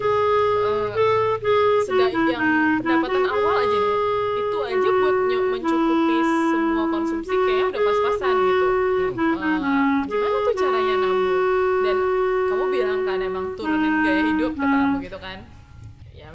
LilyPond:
\new Staff \with { instrumentName = "clarinet" } { \time 4/4 \tempo 4 = 128 gis'2 a'4 gis'4 | fis'8 e'8 dis'4 e'8 fis'8 gis'4~ | gis'2 fis'2 | e'2.~ e'8 fis'8~ |
fis'8 gis'4 fis'2 e'8 | dis'8 cis'4 gis'4 fis'4.~ | fis'1~ | fis'4 dis'2 cis'4 | }